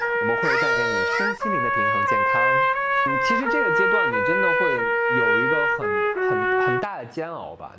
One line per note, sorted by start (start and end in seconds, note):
0.00 1.36 A#4
1.40 2.07 C#5
2.07 2.74 C5
2.74 3.07 C#5
3.07 3.42 C5
3.45 4.12 A#4
4.12 4.77 B4
4.77 5.79 A#4
5.81 6.15 G#4
6.15 6.84 F#4